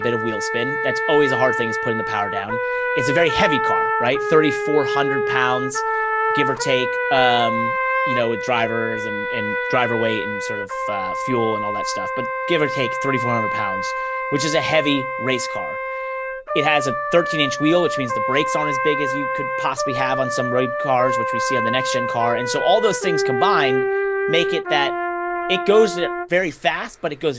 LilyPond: \new Staff \with { instrumentName = "trumpet" } { \time 4/4 \tempo 4 = 73 a'2. b'4 | a'4 gis'2 a'4 | b'4 c''4 b'2~ | b'4 c''2.~ |
c''1 | d''2 c''2 | d''4. c''4. b'4 | g'2 f'2 | }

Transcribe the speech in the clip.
bit of wheel spin. That's always a hard thing is putting the power down. It's a very heavy car, right? 3,400 pounds, give or take. Um, you know, with drivers and, and driver weight and sort of uh, fuel and all that stuff, but give or take 3,400 pounds, which is a heavy race car. It has a 13 inch wheel, which means the brakes aren't as big as you could possibly have on some road cars, which we see on the next gen car. And so all those things combined make it that it goes very fast, but it goes